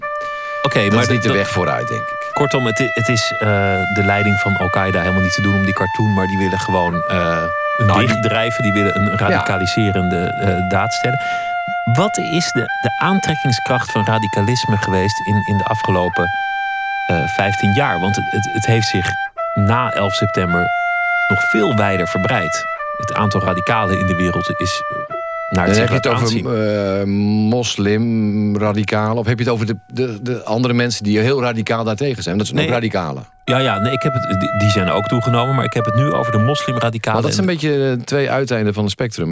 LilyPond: \new Staff \with { instrumentName = "trumpet" } { \time 4/4 \tempo 4 = 52 d''2 e''4 f''4 | d''4 a''4 d''4 e''4 | f''2. g''4 | a''2 g''2~ |
g''8. e''4 f''4 e''4 d''16~ | d''4.~ d''16 e''4 fis''4~ fis''16~ | fis''1~ | fis''4 e''2 d''4 | }